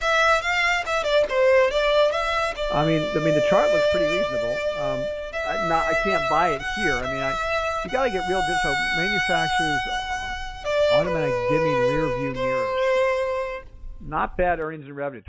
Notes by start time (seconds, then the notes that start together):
0.01 E5
0.41 F5
0.85 E5
1.03 D5
1.29 C5
1.70 D5
2.11 E5
2.55 D5
5.32 E5
6.59 F#5
7.03 E5
7.88 F#5
10.64 D5
11.05 B4
12.35 C5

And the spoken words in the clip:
I mean, I mean, the chart looks pretty reasonable. Um, I, not, I can't buy it here. I mean, I you got to get real. So manufacturers uh, automatic dimming rear view mirrors. Not bad earnings and revenue.